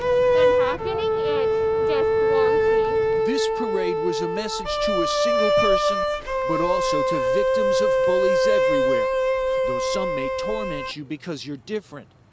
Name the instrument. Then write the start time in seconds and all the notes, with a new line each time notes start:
violin
0.00 B4
0.77 A4
4.65 D5
6.25 C5